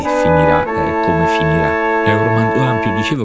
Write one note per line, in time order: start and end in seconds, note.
0.00 0.64 B3
0.00 0.62 D4
0.00 0.65 B4
0.00 0.65 G#5
0.64 3.14 A3
0.64 3.16 E4
0.64 3.15 C#5
0.64 3.15 A5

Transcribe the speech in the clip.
finirà eh, come finirà. È un romanzo ampio, dicevo,